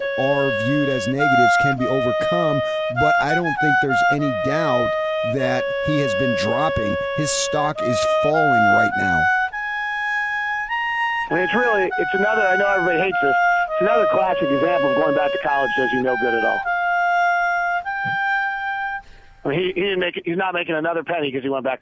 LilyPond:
\new Staff \with { instrumentName = "clarinet" } { \time 4/4 \tempo 4 = 101 cis''2 f''4 dis''4~ | dis''4 f''8 fis''16 gis''16 fis''8 f''8 dis''4~ | dis''4 cis''2.~ | cis''4 dis''4 f''4 fis''4 |
gis''2 ais''4 gis''4 | fis''2 f''4 dis''4 | cis''2 gis''4 g''4 | f''2 g''2 | }